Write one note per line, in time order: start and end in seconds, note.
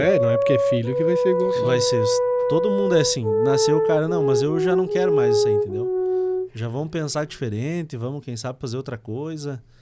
0.00 0.81 C#5
0.83 3.22 B4
3.22 4.03 A4
4.05 4.45 G#4
4.45 4.86 F#4
4.86 5.67 G#4
5.68 6.49 F#4